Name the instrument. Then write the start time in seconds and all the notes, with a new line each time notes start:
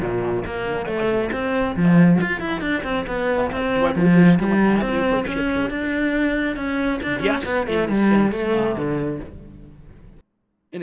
cello
0.00 A#2
0.45 A#3
0.86 A3
1.32 C4
1.76 F3
2.20 F4
2.40 E4
2.61 D4
2.83 C4
3.07 B3
3.51 C4
3.95 F3
4.39 G3
4.81 C4
5.27 C#4
5.70 D4
6.56 C#4
7.02 D4
7.20 C#4
7.45 B3
7.67 A3
7.88 G3
8.31 A3
8.75 D3